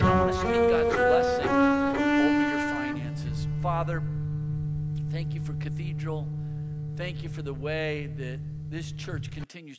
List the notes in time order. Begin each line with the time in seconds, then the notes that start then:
0.00 F#3
0.44 A#3
0.95 B3
1.46 C#4
1.96 D4
2.93 D3